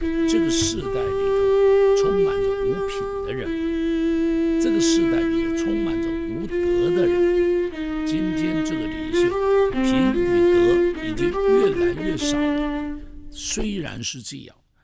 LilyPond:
\new Staff \with { instrumentName = "viola" } { \time 4/4 \tempo 4 = 148 e'2 g'2~ | g'1~ | g'8 e'2.~ e'8~ | e'1 |
f'2. dis'4~ | dis'2~ dis'8 f'8 g'4 | c'4 f'2 dis'8 f'8 | g'4 f'8 dis'8 d'2 | }